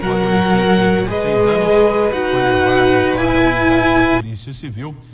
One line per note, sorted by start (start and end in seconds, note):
0.00 1.06 F#3
0.00 1.06 F#4
0.00 1.05 A#4
0.00 1.07 F#5
1.06 2.12 G#3
1.06 2.11 G#4
1.06 4.21 B4
1.06 2.12 D#5
2.11 3.17 D#4
2.11 3.17 F#4
2.11 3.17 F#5
3.17 4.21 E4
3.17 4.21 G#5